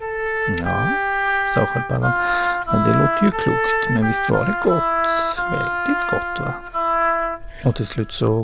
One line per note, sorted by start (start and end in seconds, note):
0.00 0.63 A4
0.63 1.98 G4
2.01 2.65 F4
2.65 3.32 E4
3.32 3.99 A4
4.01 4.32 G4
4.32 4.65 F4
4.68 5.35 E4
5.35 6.70 F4
6.73 7.40 E4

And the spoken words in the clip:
Ja, sa sköldpaddan. Det låter ju klokt, men visst var det gott. Väldigt gott va? Och till slut så